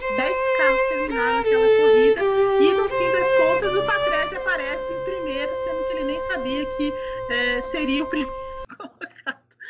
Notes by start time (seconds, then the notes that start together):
0.00 C5
1.10 A#4
1.44 A4
2.19 G4
2.89 C5
3.62 D5
4.34 C5